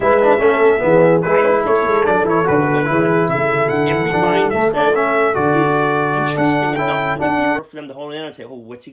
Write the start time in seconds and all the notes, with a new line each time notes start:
0.00 G#3 E4 B4 E5
0.21 D4
0.38 A3 C#4 A4
0.79 E3 B3
0.85 G#4
1.21 G#3 E4 B4
1.62 A3 A4 C#5
1.85 G#3
2.04 F#3 D4 D5
2.24 E3 E4 C#5
2.44 D3 F#4 B4
2.85 E3 E4 G#4
3.28 C#3 A4 E5
3.68 D3 F#5
3.90 E3
4.11 F3 D4
4.32 G3
4.50 A3 E5
4.72 D4 D5
4.94 C#4 E5
5.34 D3 F#4 D5
6.34 D4 F#5
6.75 C#4 E4 G5
7.18 D4 F#5